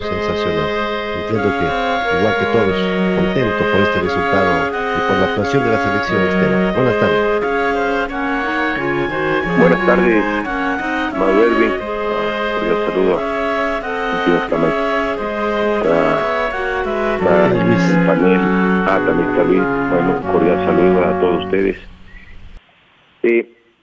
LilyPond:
<<
  \new Staff \with { instrumentName = "clarinet" } { \time 4/4 \tempo 4 = 89 dis''2 f''2 | dis''2 f''4 fis''4 | f''4 dis''2 f''4 | fis''4 gis''2~ gis''8 fis''8~ |
fis''8 e''8 dis''2~ dis''8 e''8~ | e''8 fis''4 e''4 dis''4 e''8~ | e''8 fis''8 e''8 d''8 cis''8 b'8 a'4 | gis'2 fis'2 | }
  \new Staff \with { instrumentName = "oboe" } { \time 4/4 c''2 cis''2~ | cis''4 c''4 cis''4 dis''4 | cis''2 c''4 cis''8 c''8 | cis''4. c''8 cis''4 c''8 cis''8 |
dis''8 cis''4 c''2 cis''8~ | cis''8 dis''4 cis''4 c''4 cis''8~ | cis''4 b'8 a'8 gis'4 fis'4~ | fis'4 f'4 cis'2 | }
  \new Staff \with { instrumentName = "clarinet" } { \time 4/4 gis'2. ais'4~ | ais'4 gis'2.~ | gis'4 ais'4 gis'2 | cis'8 dis'8 f'8 fis'8 gis'8 f'8 dis'8 cis'8 |
dis'8 e'8 fis'8 gis'2~ gis'8~ | gis'8 a'4 gis'2~ gis'8~ | gis'8 fis'4. cis'2 | d'4 cis'8 b8 ais2 | }
  \new Staff \with { instrumentName = "cello" } { \time 4/4 gis2 cis'8 c'8 ais8 gis8 | fis4 gis4 cis'4 c'4 | cis'4 fis4 gis4 cis'4 | ais4 cis8 dis8 f8 fis8 gis8 ais8 |
c'8 cis'4 gis2 cis'8~ | cis'8 c'4 cis'4 gis4 cis'8 | b8 ais8 gis8 fis8 f4 fis4 | b,4 cis4 fis,2 | }
>>